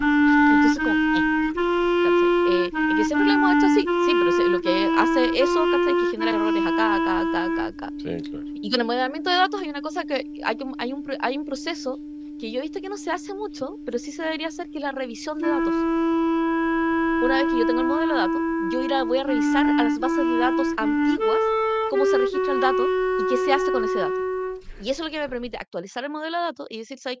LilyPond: \new Staff \with { instrumentName = "clarinet" } { \time 4/4 \tempo 4 = 78 d'4 dis'4 f'4. dis'8 | d'4 f'4 e'4 f'4 | e'2 d'2~ | d'1~ |
d'1 | e'1~ | e'4 d'4 e'4 d'8 a'8~ | a'8 g'8 fis'2. | }